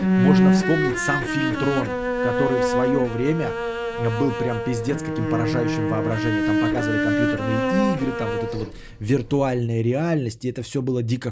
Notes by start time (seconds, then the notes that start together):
0.00 F#3
0.62 F#4
0.93 F4
1.25 D#4
1.54 C#4
1.85 B3
3.05 A#3
4.92 D#3
6.12 D#4
6.78 D4
7.37 C4
7.97 A#3